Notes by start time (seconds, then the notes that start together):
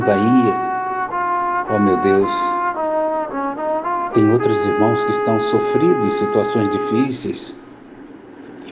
0.00 F#4
1.11 F4
1.66 F#4
2.22 F4
2.75 D#4
3.30 C#4
3.56 D#4
3.83 F4
4.12 G4
4.39 G#4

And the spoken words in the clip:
Bahia. Oh meu Deus, tem outros irmãos que estão sofrendo em situações difíceis e